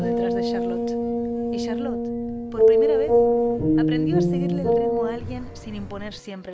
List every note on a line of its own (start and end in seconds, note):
0.00 2.57 A#3
2.57 3.07 A3
3.07 3.59 A#3
3.59 4.11 D#3
4.11 4.62 F3
4.64 5.16 A#3